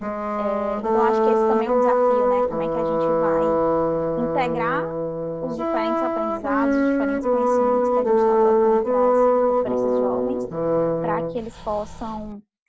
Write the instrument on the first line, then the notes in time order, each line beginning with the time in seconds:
bassoon
0.00 G#3
0.82 A3
1.65 B3
2.49 E3
5.57 E4
6.43 C#4
7.21 B3
8.03 A3
8.83 B3
9.64 B2
10.50 E3